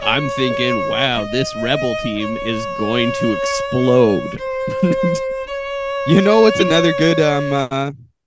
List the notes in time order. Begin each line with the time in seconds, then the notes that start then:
0.00 C#5
1.12 D#5
2.19 C#5
4.38 C5
5.46 C#5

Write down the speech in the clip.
I'm thinking, wow, this rebel team is going to explode. You know what's another good um uh